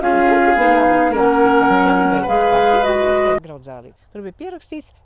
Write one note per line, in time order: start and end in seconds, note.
0.00 0.55 C#4
0.00 0.57 F4
0.00 1.11 G#4
0.00 1.13 F5
0.55 1.12 B3
0.55 1.12 D#4
1.11 1.68 A#3
1.11 2.25 C#4
1.11 2.22 A#4
1.11 2.28 F#5
1.68 2.25 F#3
2.22 3.38 G#3
2.22 2.83 G#4
2.22 3.35 B4
2.28 2.83 F5
2.83 3.38 F#4
2.83 3.38 D#5